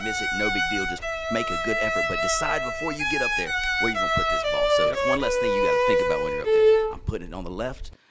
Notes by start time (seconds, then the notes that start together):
0.00 F#5
1.01 E5
2.98 G#5
3.46 F#5
3.94 E5
4.43 D5
4.94 C#5
5.20 B4
6.44 A4